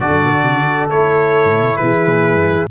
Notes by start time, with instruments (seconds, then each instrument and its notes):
0.00 tuba D3, trombone F#4, horn A4, trumpet D5
0.90 tuba A3, trombone E4, trumpet C#5
1.76 tuba E3, horn G#4, trumpet B4